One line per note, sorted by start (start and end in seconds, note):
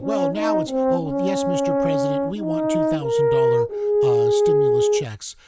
0.00 0.32 C#4
0.32 0.66 D#4
0.66 1.00 C4
1.00 2.34 C#4
2.35 3.01 D#4
3.01 3.68 A#4
3.69 5.04 G#4